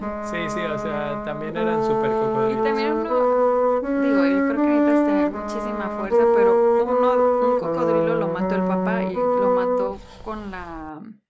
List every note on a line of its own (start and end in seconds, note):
0.00 1.52 G#3
1.54 3.06 A3
3.07 3.81 B3
3.81 4.55 C#4
4.55 5.31 D4
5.32 6.08 G#3
6.09 6.85 A#3
6.85 7.61 B3
7.61 8.36 E3
8.38 9.13 F#3
9.13 9.89 B3